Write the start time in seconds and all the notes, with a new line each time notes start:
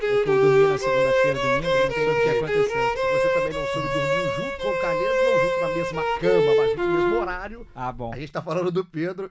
0.00 G#4
0.26 G4
0.80 C5
1.34 C#5
1.63 C5
1.89 A#4
2.46 G#4
2.68 A#4
2.95 C5
3.51 C#5
4.58 C5
5.93 A#4
6.22 A4
6.76 F4